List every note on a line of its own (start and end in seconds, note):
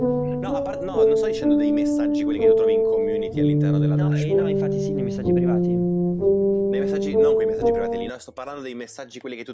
0.00 0.47 B3
0.47 0.94 C#4
0.94 1.41 A3
1.41 2.36 D4
2.39 3.34 A3
3.34 4.28 D3
4.28 5.23 G3
5.24 6.19 F3
6.19 7.12 G3
7.12 7.60 A3
7.61 8.08 A#3